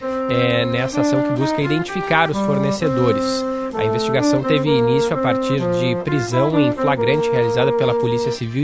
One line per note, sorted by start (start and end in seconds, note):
0.00 0.92 C4
0.92 1.38 D4
1.38 1.62 D#4
1.62 1.85 F4
1.87 2.32 G4
2.32 2.78 G3
2.79 3.72 C4
3.72 4.18 A3
4.18 4.41 D4
4.41 4.65 C4
4.65 5.11 A#3
5.12 5.58 C4
5.58 6.05 F3
6.05 6.29 F4
6.31 6.51 E4
6.51 6.75 D4
6.76 6.96 C4
6.96 8.36 A#3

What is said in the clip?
é, nessa ação que busca identificar os fornecedores. A investigação teve início a partir de prisão em flagrante realizada pela Polícia Civil